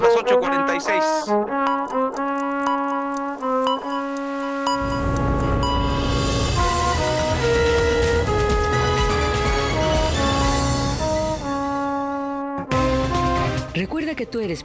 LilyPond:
\new Staff \with { instrumentName = "trombone" } { \time 4/4 \tempo 4 = 142 ais8 b8 cis'4 dis'4 gis8 cis'8~ | cis'8 c'8 cis'2. | c'4 cis'2.~ | cis'2.~ cis'8 f'8~ |
f'8 dis'4 ais'2 gis'8~ | gis'2. dis'4 | cis'2 dis'4 cis'4~ | cis'2 c'4 f'4 | }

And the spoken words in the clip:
las 8.46. Recuerda que tú eres